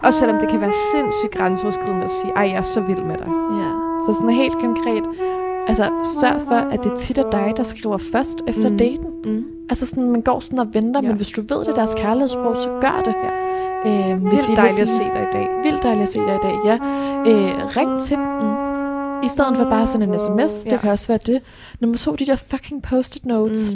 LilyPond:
\new Staff \with { instrumentName = "saxophone" } { \time 4/4 \tempo 4 = 93 dis'4 gis'4 fis'2~ | fis'4 e'2. | fis'4 e'8 d'8 cis'8 b8 a4 | e'1~ |
e'2 a4 b4 | fis'2 gis'4 fis'4~ | fis'4 gis'4 cis'4. c'8 | cis'2 c'4 gis4 | }